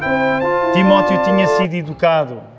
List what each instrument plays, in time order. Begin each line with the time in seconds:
0.00 tuba C4, trombone E4, horn C5, trumpet G5
0.40 tuba F4, trombone F4, trumpet A5
0.62 tuba E4
0.84 tuba D4, horn D5
1.07 tuba C4
1.26 tuba A#3
1.44 tuba A3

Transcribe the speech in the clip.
Timóteo tinha sido educado